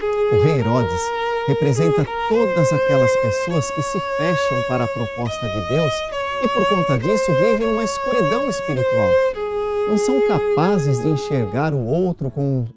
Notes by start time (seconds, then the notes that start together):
0.00 G#4
0.60 A#4
1.74 G#4
2.06 A#4
2.34 C5
3.50 C#5
5.26 D#5
6.12 C#5
7.01 C5
7.60 C#5
8.76 C5
9.33 G#4